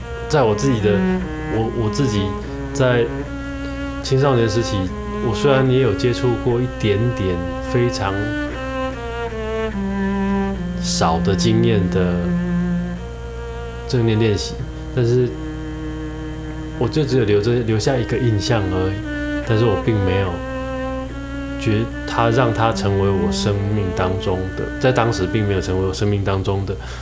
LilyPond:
\new Staff \with { instrumentName = "cello" } { \time 4/4 \tempo 4 = 74 ais8 gis8 fis8 dis8 gis4 cis4 | cis'4 c'4 gis4 cis'4 | c'2 d'8 c'8 ais8 a8 | g4 f2. |
ais2 dis2~ | dis2 dis'4. d'8 | c'8 b8 c'4 cis'4 d'4 | g4 a4 d'2 | }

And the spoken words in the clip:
在我自己的，我我自己在青少年时期，我虽然也有接触过一点点非常少的经验的正念练习，但是我就只有留着留下一个印象而已，但是我并没有。觉他让他成为我生命当中的，在当时并没有成为我生命当中的